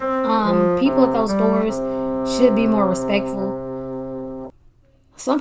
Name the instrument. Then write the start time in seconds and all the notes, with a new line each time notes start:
bassoon
0.00 C4
0.43 F3
0.83 C3
1.27 G3
1.65 C3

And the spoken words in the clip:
Um people at those stores should be more respectful some